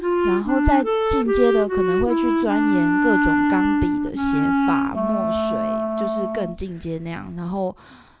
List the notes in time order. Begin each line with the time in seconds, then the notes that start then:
0.00 F4
0.44 D4
0.83 A4
1.25 G4
1.66 F#4
2.06 E4
2.45 D4
4.13 C#4
4.92 A3